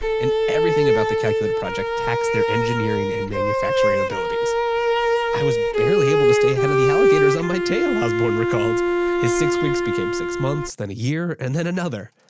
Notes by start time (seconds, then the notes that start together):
0.01 A4
1.64 A#4
3.32 C5
4.09 A#4
5.73 G#4
6.56 G4
7.41 F4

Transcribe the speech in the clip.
and everything about the calculator project taxed their engineering and manufacturing abilities. I was barely able to stay ahead of the alligators on my tail, Osborne recalled. His six weeks became six months, then a year, and then another.